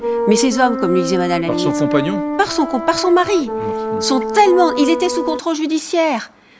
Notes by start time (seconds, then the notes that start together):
0.00 A#3
0.48 C4
1.44 D4
2.45 E4
3.46 A3
4.42 B3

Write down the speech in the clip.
Mais ces hommes, comme le disait Madame la Par son compagnon Par son, par son mari. Sont tellement, il était sous contrôle judiciaire.